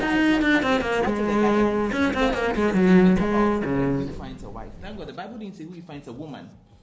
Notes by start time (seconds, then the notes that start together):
0.00 D#4
0.41 D4
0.62 C4
0.81 A#3
1.05 G#3
1.92 C#4
2.13 C4
2.33 A#3
2.55 G#3
2.74 F#3
3.19 G#3
3.64 C#3